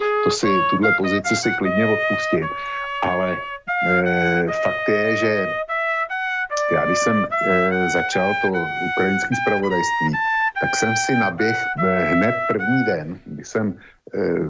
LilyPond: \new Staff \with { instrumentName = "trumpet" } { \time 4/4 \tempo 4 = 148 gis'4 cis''4 f''8 dis''8 f''8 fis''8 | dis''2 cis''2~ | cis''4 f''4 fis''4 dis''4~ | dis''2 e''4 fis''4 |
d''2 e''4 fis''4 | g''4 fis''2 g''8. b''16 | ais''4 a''4 g''2 | fis''4 e''2 fis''4 | }